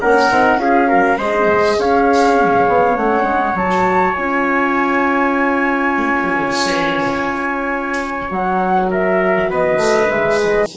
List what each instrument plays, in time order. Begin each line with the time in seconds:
0.00 bassoon A#3, horn C#4, trumpet A#4, flute F#5
0.30 bassoon C4, horn D#4
0.57 bassoon C#4, horn F4, trumpet G#4, flute F5
0.87 horn F#4, trumpet A#4
1.17 bassoon G#3, horn G#4, trumpet C5, flute D#5
1.78 bassoon C#4, trumpet C#5, flute F5
2.67 bassoon B3
2.96 bassoon A3, horn C#4, flute F#5
3.23 bassoon G#3
3.54 bassoon F#3, horn F#4, flute A5
4.14 bassoon C#4, horn F4, flute G#5
8.29 bassoon F#3, horn F#4, flute F#5
8.90 trumpet A#4, flute E5
9.49 bassoon B3, trumpet B4, flute D#5
9.76 bassoon A3
10.09 bassoon G#3, horn G#4, flute E5
10.41 flute D#5